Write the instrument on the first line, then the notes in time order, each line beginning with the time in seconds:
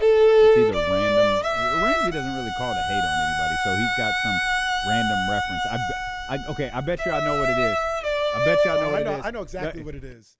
violin
0.00 A4
0.73 D5
1.43 E5
2.11 F#5
6.98 E5
8.03 D5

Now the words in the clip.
it's either random. Ramsey doesn't really call it a hate on anybody, so he's got some random reference. I, be- I okay. I bet you I know what it is. I bet you I know Oh, what I know. it is. I know exactly That- what it is.